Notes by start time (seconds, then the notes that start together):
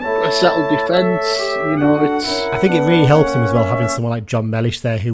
0.00 A3 E4 C#5 A5
0.92 A4 E5
1.37 G4
1.77 D4 F#4 A4 F#5
2.23 C#4 E4 A#4
2.66 B3 D4 B4
3.09 A#3 C#4 C#5
3.55 E5